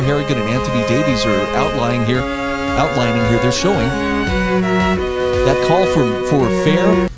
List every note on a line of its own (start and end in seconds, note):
0.00 2.16 G#3
0.00 3.56 G#4
0.00 2.13 C5
0.00 2.12 D#5
2.14 2.84 C#4
2.14 4.26 C#5
2.14 3.55 F5
2.84 3.55 B3
3.58 3.92 A#3
3.58 4.27 C#4
3.58 4.62 F#5
3.92 4.26 G#3
4.26 4.97 F#3
4.26 6.74 F#4
4.26 4.62 B4
4.62 4.96 A#4
4.62 4.97 E5
4.96 6.40 B3
4.96 6.37 B4
4.96 6.40 D#5
6.39 7.08 F#3
6.39 7.08 A#4
6.39 7.08 C#5
6.74 7.08 F4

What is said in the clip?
Harrigan and Antony Davies are outlining here, outlining here, they're showing that call for for fair